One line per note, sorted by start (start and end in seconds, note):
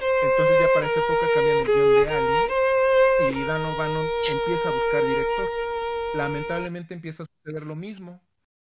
0.00 0.81 C5
0.81 1.65 A#4
1.66 2.07 G#4
2.08 2.48 A#4
2.48 3.31 C5
3.34 6.67 A#4